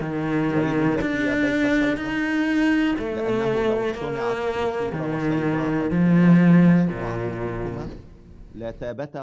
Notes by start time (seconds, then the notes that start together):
0.00 D#3
1.01 D4
1.97 D#4
2.99 A3
3.94 A#3
4.92 D#3
5.90 F3
6.88 A#2